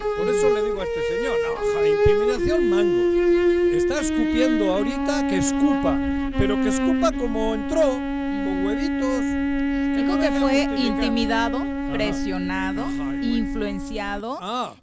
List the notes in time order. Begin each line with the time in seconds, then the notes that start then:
0.00 G#4
0.79 A#4
1.56 G#4
2.38 F4
3.95 D#4
4.74 C#4
6.32 C4
7.11 C#4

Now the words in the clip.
Por eso le digo a este señor, no, intimidación mangos. Está escupiendo ahorita que escupa, pero que escupa como entró, con huevitos, Dijo que fue intimidado, presionado, influenciado ah.